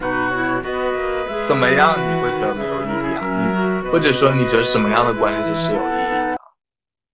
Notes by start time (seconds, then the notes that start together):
0.00 B2 D#4 F#4 B4
0.29 E4 C#5
0.61 B3 F#4 B4 D#5
0.94 A#3
1.27 G#3 G#4 E5
1.61 F#3
1.89 E3 F#4 F#5
2.24 D#3
2.55 C#3 G#4 E5
2.87 E4 A#4
3.02 G#4
3.19 F#3 C#4 A#4
3.52 F#4
3.82 B2 B4 D#5
4.48 B3
4.80 A3
5.12 G#3 E4 E5
5.44 E3
5.72 B3 A4 F#5
6.05 D#4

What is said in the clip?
怎么样你会觉得没有意义啊？你或者说你觉得什么样的关系是有意义的？